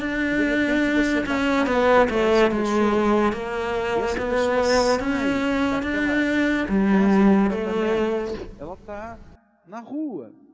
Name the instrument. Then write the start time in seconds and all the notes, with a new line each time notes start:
cello
0.00 D4
1.25 C#4
1.66 B3
2.09 A3
2.51 G#3
3.32 A#3
4.17 B3
4.99 C#4
5.83 D4
6.69 G3
7.50 A3